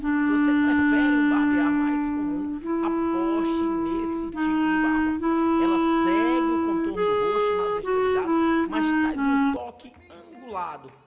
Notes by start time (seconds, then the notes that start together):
0.00 D4
2.61 E4
4.33 D#4
5.19 E4
6.93 G#4
7.82 F#4
8.23 E4
8.68 D#4
9.12 C#4